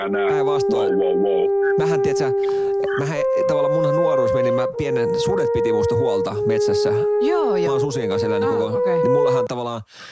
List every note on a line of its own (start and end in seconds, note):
0.00 3.14 G4
3.14 4.72 C5
4.73 6.31 A#4
6.31 7.89 G#4
7.91 8.68 A#4
8.68 9.47 B4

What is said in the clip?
päinvastoin. Wow, wow, wow. Mähän, tiedätkö, mähän tavallaan munhan nuoruus meni, mä pienen, sudet piti musta huolta metsässä. Joo, Mä joo. oon susien kanssa elänyt Ah, koko, okei. niin mullahan tavallaan,